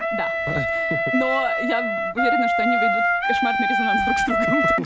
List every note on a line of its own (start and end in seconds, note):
0.00 2.14 E5
2.16 3.21 F5
3.21 4.28 G5
4.29 4.78 E5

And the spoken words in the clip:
да. Но я уверена, что они выйдут в кошмарный резонанс друг с другом. Так